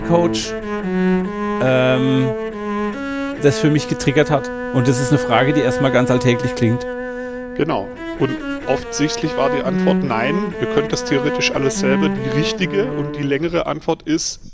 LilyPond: \new Staff \with { instrumentName = "cello" } { \time 4/4 \tempo 4 = 143 a,4 a8 gis8 fis4 gis4 | a2 gis4 cis'4 | a4 b2.~ | b1~ |
b2. e'8 dis'8 | cis'8 b8 ais4 b4 fis4 | gis4 a4 b4. a8 | g4 a4 d2 | }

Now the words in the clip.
Coach, ähm, das für mich getriggert hat. Und das ist eine Frage, die erstmal ganz alltäglich klingt. Genau. Und offensichtlich war die Antwort nein, ihr könnt das theoretisch alles selber. Die richtige und die längere Antwort ist